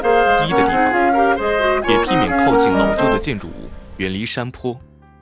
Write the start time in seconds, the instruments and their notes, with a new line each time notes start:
0.00 bassoon A#3, clarinet G#4, oboe C5, flute F5
0.26 bassoon G#3
0.48 bassoon A#3, clarinet C#4, oboe C#5, flute F#5
0.67 bassoon C4, clarinet D#4, oboe G#4
0.89 bassoon C#4, clarinet F4, flute F5
1.13 clarinet G4, oboe A#4
1.35 bassoon G#3, clarinet G#4, oboe C5, flute D#5
1.59 clarinet F#4
1.81 bassoon A#3, clarinet F4, oboe C#5, flute G#5
2.04 bassoon C4, clarinet D#4, oboe D#5, flute F#5
2.25 clarinet C#4, bassoon C#4, oboe G#4, flute F5
2.48 bassoon A#3, oboe A#4, flute F#5
2.72 bassoon G3, flute D#5
2.94 bassoon A3, clarinet C4, oboe C5